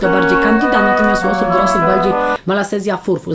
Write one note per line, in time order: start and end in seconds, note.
0.00 0.60 A#3
0.00 0.57 C#4
0.00 1.48 F#4
0.00 0.60 C#5
0.57 1.16 B3
0.57 1.19 B3
0.57 1.19 D#5
1.19 1.77 F#3
1.19 1.78 A#3
1.19 1.79 C#5
1.48 2.07 E4
1.77 2.36 G#3
1.77 2.36 B3
1.77 2.36 B4
2.09 2.36 D4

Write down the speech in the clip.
to bardziej Candida, natomiast u osób dorosłych bardziej malasezja furfur.